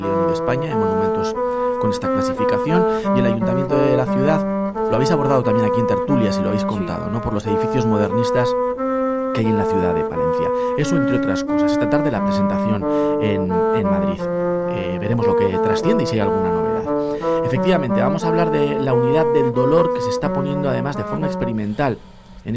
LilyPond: \new Staff \with { instrumentName = "bassoon" } { \time 4/4 \tempo 4 = 89 e4 a4 b4 c'8 b8 | a8 g8 fis8 d8 g4 a4 | b4 g4 gis4 a4 | b4 c'4 a4 b4 |
cis'4 d'4 g4 d4 | a8 g8 f4. ais8 a8 e8 | a4 d8 e8 fis8 g8 a4 | ais4 b4 fis4 gis8 fis8 | }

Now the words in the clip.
León y de España en monumentos con esta clasificación. Y el Ayuntamiento de la ciudad, lo habéis abordado también aquí en tertulias y lo habéis contado, ¿no? Por los edificios modernistas que hay en la ciudad de Palencia. Eso entre otras cosas. Esta tarde la presentación en, Madrid. Eh, veremos lo que trasciende y si hay alguna novedad. Efectivamente, vamos a hablar de la unidad del dolor que se está poniendo además de forma experimental en